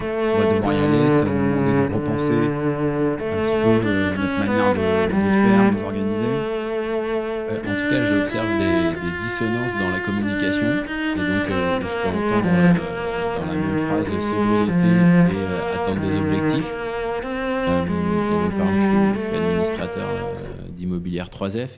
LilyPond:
\new Staff \with { instrumentName = "cello" } { \time 4/4 \tempo 4 = 94 a4 d4 cis4 d4~ | d4 a4 d'8 cis'8 b8 a8 | g4 a2. | d'4 e'4 f'2 |
d'4 dis'8 d'8 c'8 ais8 gis8 f8 | ais4 dis4 gis4 f4 | ais4 dis4 ais4 c'4 | gis4 g4 a4 ais4 | }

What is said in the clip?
On va devoir y aller? Ça va nous demander de repenser un petit peu notre manière de, de faire, nous organiser? Euh, En tout cas, j'observe des, dissonances dans la communication. Et donc, euh, où je peux entendre euh, dans la même phrase sobriété et euh, atteinte des objectifs. Et donc, par exemple, je suis, administrateur d'immobilière 3F.